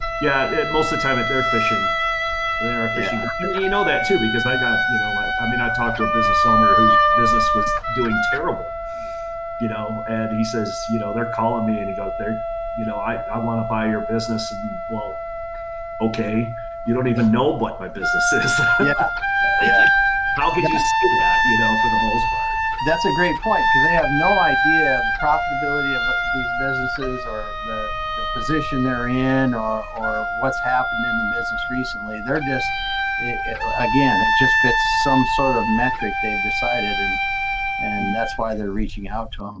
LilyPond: \new Staff \with { instrumentName = "oboe" } { \time 4/4 \tempo 4 = 50 e''2. fis''4~ | fis''4 d''4. e''16 f''16 e''4~ | e''1~ | e''2. f''4 |
g''4 a''2 ais''8 a''8 | g''4 f''4. dis''4.~ | dis''4 f''2 g''4 | a''2 g''2 | }